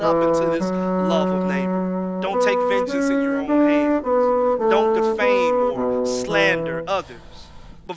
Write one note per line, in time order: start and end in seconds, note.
0.00 0.57 E3
0.58 2.30 F#3
2.30 2.86 B3
2.86 3.43 C#4
3.47 4.03 D4
4.03 4.58 B3
4.58 5.15 A3
5.18 5.73 B3
5.73 6.27 B2
6.27 6.84 E3